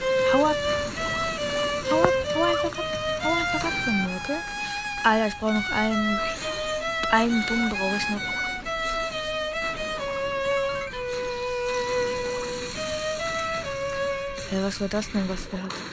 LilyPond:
\new Staff \with { instrumentName = "violin" } { \time 4/4 \tempo 4 = 132 c''4 d''4 e''4 d''4 | c''4 d''4 dis''4 f''4 | g''4 gis''2. | fis''4 e''4 dis''4 e''4 |
fis''4 gis''4 fis''4 e''4 | dis''4 e''8 dis''8 cis''2 | b'1 | dis''4 e''4 cis''2 | }